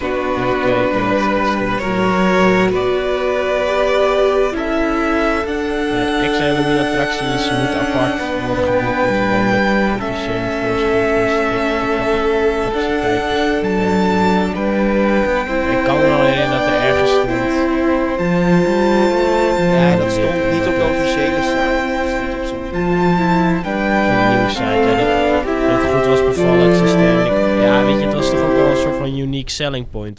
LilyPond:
<<
  \new Staff \with { instrumentName = "violin" } { \time 4/4 \tempo 4 = 66 b'2 cis''4 d''4~ | d''4 e''4 fis''2~ | fis''4. g''4. e''4~ | e''2 fis''4 a''4 |
g''1 | a''2 g''2~ | g''4 a''4 g''4 f''4 | e''4 d''2 c''4 | }
  \new Staff \with { instrumentName = "violin" } { \time 4/4 fis'4 b'4 ais'4 b'4~ | b'4 a'2.~ | a'4 b'2 a'4~ | a'1 |
b'4 c''4 d''4 c''4~ | c''1~ | c''2 b'4 a'4 | g'4 a'4 b'4 g'4 | }
  \new Staff \with { instrumentName = "viola" } { \time 4/4 d'2 fis'2 | g'4 e'4 d'2~ | d'2. cis'4~ | cis'2 d'2~ |
d'4 e'4 d'8 g'8 e'4 | f'2 e'2~ | e'4 f'8 e'8 d'4 c'8 d'8 | e'8 g'8 f'8 e'8 d'4 e'4 | }
  \new Staff \with { instrumentName = "cello" } { \time 4/4 b4 g4 fis4 b4~ | b4 cis'4 d'2 | cis'4 b4 g4 a4~ | a2 d'4 fis4 |
g8. b16 c'4 b4 c'4 | f8 g8 a8 f8 c'2~ | c'4 f4 g4 a8 b8 | c'4 f4 g4 c4 | }
>>